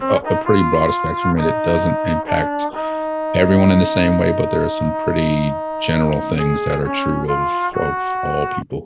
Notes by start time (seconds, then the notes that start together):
0.00 C#4
0.25 D#4
0.45 F4
1.37 D#4
2.26 D4
2.74 D#4
6.37 G#4
6.83 C#4
7.27 F4
7.73 F#4